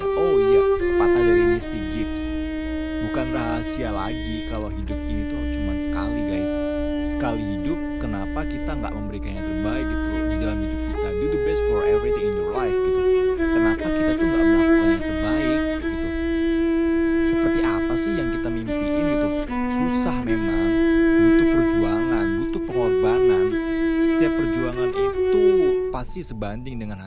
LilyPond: \new Staff \with { instrumentName = "viola" } { \time 4/4 \tempo 4 = 74 g'4 f'4 dis'2~ | dis'2 d'2~ | d'2.~ d'8 dis'8~ | dis'4. gis'2 fis'8~ |
fis'8 e'8 dis'8 e'4 dis'4 e'8~ | e'2. d'4 | b4 e'2. | fis'4 e'4. fis'16 g'16 fis'4 | }